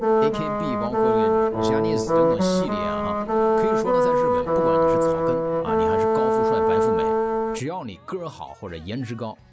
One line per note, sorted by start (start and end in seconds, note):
0.00 0.30 A3
0.31 0.90 G#3
0.91 1.50 A3
1.52 2.06 A2
2.06 2.35 E3
2.37 2.66 F#3
2.66 3.26 G#3
3.26 3.83 A3
3.83 4.43 B3
4.45 5.64 E3
5.65 7.58 A3